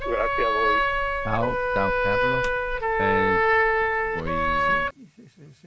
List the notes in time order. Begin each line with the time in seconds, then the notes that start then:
0.00 C#5
1.40 B4
2.80 A4
4.25 C#5